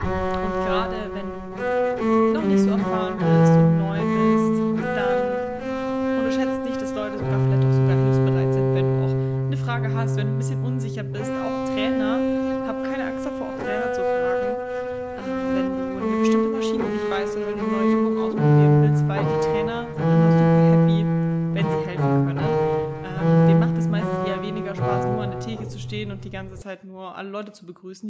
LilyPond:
\new Staff \with { instrumentName = "double bass" } { \time 4/4 \tempo 4 = 75 fis2 b8 a8 g8 fis8 | e4 a4 b4 c'4~ | c'4 c2.~ | c2 c'2~ |
c'4 b2 c'4 | a4 gis4 a4 d4 | dis4 e2 dis8 cis8 | dis4 e4 fis4 b,4 | }